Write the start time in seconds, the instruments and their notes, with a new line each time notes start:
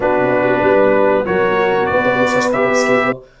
0.00 tuba B3, trombone D4, horn F#4, trumpet B4
0.61 tuba G3, horn B4
1.25 tuba F#3, trombone F#4, horn A#4, trumpet C#5
1.86 tuba B3, horn B4, trumpet D5
2.52 trombone G4, trumpet E5